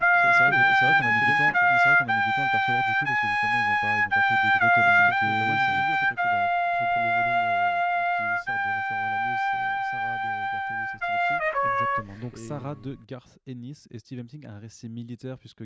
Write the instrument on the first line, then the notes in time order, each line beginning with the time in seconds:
trumpet
0.00 F5
0.51 G5
1.01 G#5
1.53 F5
2.07 G5
3.05 G#5
4.10 G5
4.60 F5
5.11 G5
6.16 F5
8.45 G5
11.00 F5
11.39 D#5
11.53 C#5